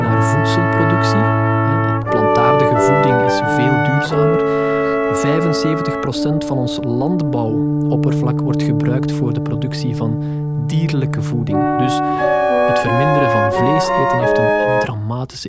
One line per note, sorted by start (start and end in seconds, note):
0.00 2.06 A2
0.00 2.06 E4
0.00 2.02 A4
0.07 2.06 C#4
2.05 2.75 F#3
2.05 4.08 D4
2.05 2.75 A4
2.05 2.72 D5
2.74 3.41 G3
2.74 3.42 B4
2.74 3.07 E5
3.09 3.25 F#5
3.27 3.41 G5
3.41 4.09 D3
3.41 12.18 A4
3.41 4.08 F#5
4.10 6.11 A3
4.10 6.10 C#4
4.10 6.12 E5
6.10 11.49 D4
6.10 7.46 D4
6.10 12.16 F#5
7.46 11.48 D3
11.48 12.15 D4
11.48 12.85 F#4
12.16 12.48 C#4
12.16 12.84 D5
12.16 13.51 G#5
12.48 12.82 B3
12.84 13.51 C#4
12.84 13.51 F4
12.84 14.53 C#5
13.51 14.20 F#3
13.51 13.85 F#4
13.51 14.22 A#5
13.87 14.19 F4
14.19 14.86 G#3
14.19 14.86 D#4
14.19 14.86 G#5
14.56 14.86 C5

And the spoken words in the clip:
naar voedselproductie. Plantaardige voeding is veel duurzamer. 75% van ons landbouwoppervlak wordt gebruikt voor de productie van dierlijke voeding. Dus het verminderen van vlees eten heeft een, een dramatische